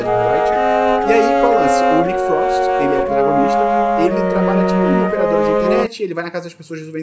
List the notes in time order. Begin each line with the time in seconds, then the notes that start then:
0.00 A#3 G#4 D#5 F#5
0.55 C4
1.02 C#4 C#5 F5
1.53 C4
2.04 A#3 F#4 F#5
3.06 G#3 G#4 F5
4.08 F#3 A#4 D#5
5.10 G#3 G#4 C5
5.60 F#4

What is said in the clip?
Edgar Wright. E aí, qual é o lance? O Nick Frost, ele é o protagonista, ele trabalha tipo numa operadora de internet, ele vai na casa das pessoas resolver a